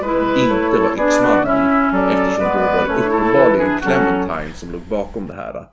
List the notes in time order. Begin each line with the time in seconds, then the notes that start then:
0.00 G#3 E4 B4
0.47 A3 C#5
0.71 A4
0.96 B3 D4 G#4 D5
1.21 F#4
1.41 C#4 E4 E5
1.91 F#3 A4 D5
2.39 G#3 B3 B4
2.85 A3 C#4 C#5
3.02 D4
3.09 E4 A4
3.34 E3 B4
3.57 D4 G#4
3.80 F#3 C#4 F#4 A4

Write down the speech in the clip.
Mm. Inte var yxmannen. Eftersom då var det uppenbarligen Clementine som låg bakom det här.